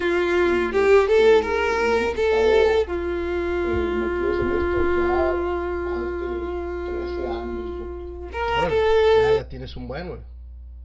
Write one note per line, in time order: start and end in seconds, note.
0.00 0.72 F4
0.72 1.07 G4
1.07 1.42 A4
1.42 2.14 A#4
2.16 2.87 A4
2.87 8.29 F4
8.32 8.68 A#4
8.68 9.40 A4